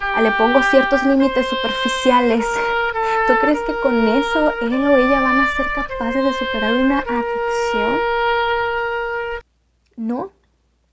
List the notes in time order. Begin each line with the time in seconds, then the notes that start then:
0.00 G4
1.19 C5
2.38 A#4
2.94 A4
3.53 A#4
4.71 D5
5.89 C5
7.05 A#4